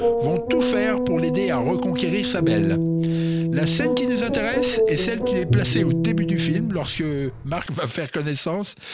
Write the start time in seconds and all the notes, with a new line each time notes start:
0.00 A#3
0.46 B3
2.38 E3
3.79 B3
4.28 C#4
4.53 B3
4.73 A3
4.96 F#3
5.20 B3
5.48 B2
5.71 E3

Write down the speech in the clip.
vont tout faire pour l'aider à reconquérir sa belle. La scène qui nous intéresse est celle qui est placée au début du film lorsque Marc va faire connaissance